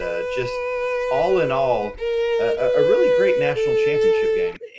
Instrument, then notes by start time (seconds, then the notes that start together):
violin
0.00 B4
1.98 A#4
2.57 B4
3.54 A4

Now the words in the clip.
uh, just all in all, a, a, really great national championship game.